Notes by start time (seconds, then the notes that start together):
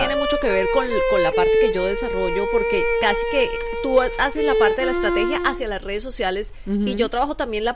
0.00 D5
0.43 A#4
0.89 C5
1.32 A4
1.74 A#4
4.35 A4
4.79 F4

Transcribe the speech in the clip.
tiene mucho que ver con, con la parte que yo desarrollo, porque casi que tú haces la parte de la estrategia hacia las redes sociales y yo trabajo también la